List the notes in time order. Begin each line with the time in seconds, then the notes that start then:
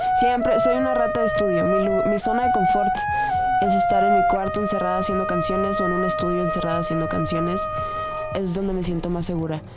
0.00 F#5
0.39 E5
0.74 D#5
1.82 E5
2.21 F#5
2.94 G#5
3.29 F#5
3.65 F5
4.39 D#5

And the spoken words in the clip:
Siempre. Soy una rata de estudio. Mi, mi zona de confort es estar en mi cuarto encerrada haciendo canciones o en un estudio encerrada haciendo canciones. Es donde me siento más segura.